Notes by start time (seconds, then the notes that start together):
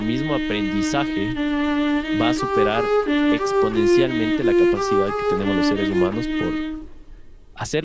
0.00 D#4
1.35 D4
2.03 D#4
2.38 G4
2.73 G#4
3.06 D4
3.38 G4
3.75 F4
4.07 D#4
4.42 F4
4.76 G4
5.08 G#4
5.43 D4
5.76 D#4
5.92 F4
6.13 D#4